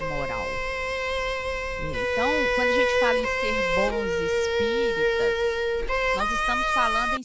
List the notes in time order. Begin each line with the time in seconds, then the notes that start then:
0.00 C5
1.94 B4
3.24 C5
3.91 A#4
5.88 C5
6.19 D#5